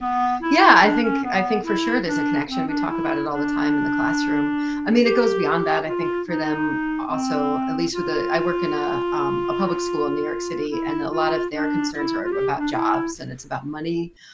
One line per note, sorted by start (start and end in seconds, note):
0.00 0.40 B3
0.40 0.81 E4
0.82 1.02 D4
1.02 1.23 C#4
1.23 1.63 B3
1.63 2.04 E4
2.05 2.46 D4
2.47 2.67 C4
2.67 2.87 D4
2.87 3.28 E4
3.30 5.02 D4
5.02 5.84 G4
5.85 6.26 F4
6.26 7.07 D#4
7.07 7.89 C4
7.92 10.68 F4
10.68 11.09 E4
11.09 11.50 F4
11.51 11.93 D4
11.95 12.22 E4
12.22 12.31 F4
12.31 12.52 G4
12.56 12.72 D4
12.72 13.13 E4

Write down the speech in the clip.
Yeah, I think I think for sure there's a connection. We talk about it all the time in the classroom. I mean, it goes beyond that. I think for them also, at least with the, I work in a um, a public school in New York City, and a lot of their concerns are about jobs and it's about money.